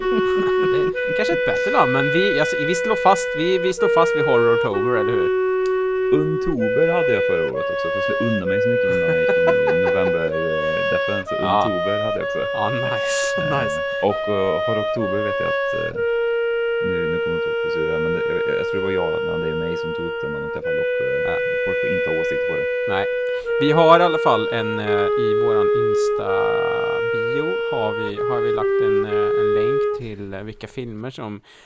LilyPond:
\new Staff \with { instrumentName = "clarinet" } { \time 4/4 \tempo 4 = 64 fis'4 b'2. | ais'4 fis'2 b'4 | cis''4 b'2 cis''4 | dis''4 cis''2 dis''4 |
cis''4 ais'2.~ | ais'2 b'2~ | b'4 ais'4. gis'4. | ais'2 gis'8 g'8 gis'4 | }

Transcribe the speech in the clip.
det kanske ett bättre namn, men vi, alltså, vi, slår fast, vi, vi står fast vid Horrortober, eller hur? Untober hade jag förra året också, för jag skulle unna mig så mycket innan jag gick in i november uh, defense. Untober ja. hade jag också. Ja, nice. nice. och uh, Horroktober vet jag att uh, nu, nu kommer folk bli sura, men det, jag, jag, tror det var jag mellan dig och mig som tog upp det namnet i alla fall och uh, ja. folk får inte ha åsikter på det. Nej, vi har i alla fall en uh, i våran Insta-bio har vi, har vi lagt en, uh, en länk till vilka filmer som